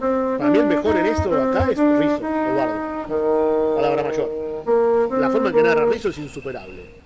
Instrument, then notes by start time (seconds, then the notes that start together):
bassoon
0.00 C4
0.40 D4
0.85 D#4
1.29 C4
1.75 D4
2.21 D#4
3.08 D#3
4.65 A#3
5.09 C4
5.52 A#3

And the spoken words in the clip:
Para mí el mejor en esto acá es Rizo, Eduardo. Palabra mayor. La forma en que narra Rizo es insuperable.